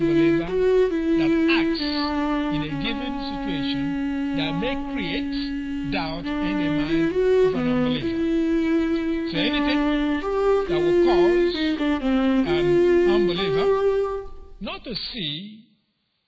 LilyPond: \new Staff \with { instrumentName = "viola" } { \time 4/4 \tempo 4 = 135 e'4 fis'4 e'2 | d'2 cis'2~ | cis'1~ | cis'2 d'4. e'8 |
fis'4 b4 e'2~ | e'4 d'2 g'4 | f'2 dis'8 d'8 c'4 | f'2 g'2 | }